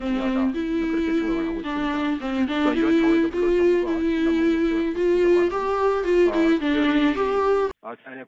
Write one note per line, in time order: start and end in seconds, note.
0.00 0.53 C4
0.54 1.64 E4
1.64 2.19 D4
2.20 2.47 C4
2.48 2.74 D4
2.74 3.30 E4
3.33 3.86 F4
3.86 4.95 E4
4.95 5.50 F4
5.50 6.04 G4
6.04 6.31 F4
6.34 6.60 E4
6.60 7.15 D4
7.15 7.70 G4